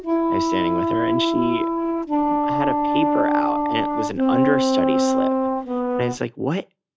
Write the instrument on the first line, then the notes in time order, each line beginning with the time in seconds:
saxophone
0.00 E4
2.05 D4
4.12 C4
5.63 B3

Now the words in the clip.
I was standing with her, and she had a paper out, and it was an understudy slip, and I was like, "What?"